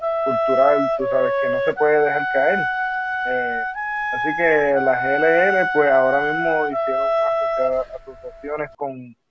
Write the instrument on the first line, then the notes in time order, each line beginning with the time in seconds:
clarinet
0.00 E5
0.99 C#5
1.75 F#5
3.74 G#5
4.73 F#5
6.71 E5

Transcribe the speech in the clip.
cultural, tú sabes, que no se puede dejar caer. Eh, así que la GLL, pues ahora mismo hicieron asociaciones con